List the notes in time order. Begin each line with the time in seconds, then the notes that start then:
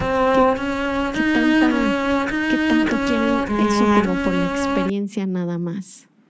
0.00 C4
0.56 C#4
1.14 D#4
1.70 C#4
2.29 D#4
2.89 C#4
3.47 G#3
4.04 C#4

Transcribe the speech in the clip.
que, tanta, que tanto quieren eso como por la experiencia nada más,